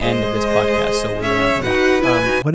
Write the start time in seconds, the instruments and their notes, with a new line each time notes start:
0.01 cello G#3, viola G#4, violin C5 D#5
1.20 cello C#4, violin C#5 E5
1.61 cello D#4, viola F#4, violin B4 F#5
2.01 viola E4, cello E4, violin G#5
2.22 cello D#4, viola F#4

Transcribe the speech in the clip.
end of this podcast, so wait around for that. Um, what